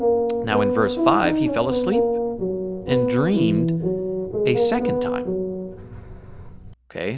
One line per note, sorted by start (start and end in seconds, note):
0.00 0.48 A#3
0.51 0.96 B3
0.96 1.20 E4
1.21 1.45 D#4
1.45 1.68 C#4
1.68 1.91 B3
1.91 2.39 A#3
2.39 2.86 F#3
2.87 3.32 B3
3.32 3.80 E3
3.82 4.30 F#3
4.32 4.54 G#3
4.54 4.78 A#3
4.79 5.25 B3
5.25 5.73 F#3